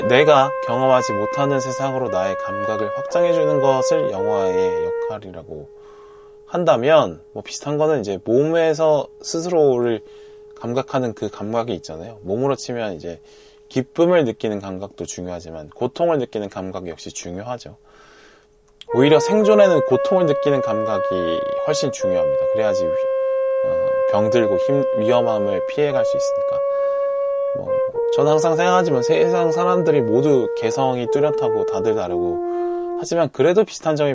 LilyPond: \new Staff \with { instrumentName = "horn" } { \time 4/4 \tempo 4 = 58 c''2 cis''4 c''4 | ais'4 gis'2.~ | gis'1~ | gis'1~ |
gis'2~ gis'16 ais'8 c''8 cis''8.~ | cis''4~ cis''16 c''2~ c''8.~ | c''4 cis''4.~ cis''16 c''16 ais'4~ | ais'2 a'4 f'4 | }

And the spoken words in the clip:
내가 경험하지 못하는 세상으로 나의 감각을 확장해주는 것을 영화의 역할이라고 한다면 뭐 비슷한 거는 이제 몸에서 스스로를 감각하는 그 감각이 있잖아요. 몸으로 치면 이제 기쁨을 느끼는 감각도 중요하지만 고통을 느끼는 감각이 역시 중요하죠. 오히려 생존에는 고통을 느끼는 감각이 훨씬 중요합니다. 그래야지 어, 병들고 힘, 위험함을 피해갈 수 있으니까. 뭐 저는 항상 생각하지만 세상 사람들이 모두 개성이 뚜렷하고 다들 다르고 하지만 그래도 비슷한 점이